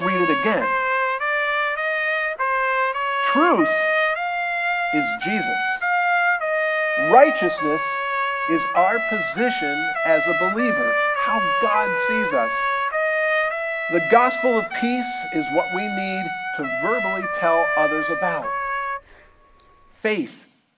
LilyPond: \new Staff \with { instrumentName = "trumpet" } { \time 4/4 \tempo 4 = 101 cis''4 c''4 d''4 dis''4 | c''4 cis''4 dis''4 f''4~ | f''8. fis''4 f''4 dis''4~ dis''16~ | dis''8. cis''2 e''4 fis''16~ |
fis''8. e''4 d''4 cis''4 b'16~ | b'8. cis''4 dis''4 e''4~ e''16~ | e''8. fis''2.~ fis''16 | e''4 d''2 cis''4 | }